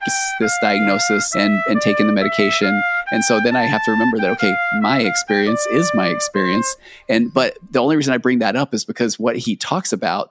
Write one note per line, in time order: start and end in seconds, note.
0.00 0.41 G5
0.41 1.29 F5
1.31 1.74 E5
1.74 2.17 D5
2.19 2.62 E5
2.62 3.05 F5
3.05 3.49 G5
3.50 4.15 A5
4.17 4.38 G5
4.38 4.81 F5
4.81 5.03 E5
5.03 5.25 F5
5.27 5.45 G5
5.45 6.33 D5
6.34 6.78 C5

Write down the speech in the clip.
This, this diagnosis and, and taking the medication. And so then I have to remember that, okay, my experience is my experience. And, but the only reason I bring that up is because what he talks about